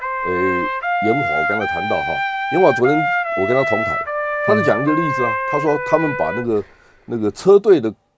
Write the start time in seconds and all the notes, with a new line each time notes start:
0.00 C5
0.81 F5
1.60 G5
2.83 F5
3.24 E5
4.06 D5
4.86 C5
5.66 B4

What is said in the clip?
呃研华，我刚才谈到哈，研华昨天我跟他同台，他在讲一个例子啊。他说他们把那个。那个车队的